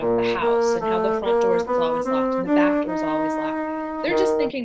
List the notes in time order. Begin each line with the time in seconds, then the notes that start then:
0.00 A#2
0.41 A#3
0.80 A3
1.24 A#3
1.65 B3
2.04 C4
2.45 D4
2.86 D#4
4.08 D#3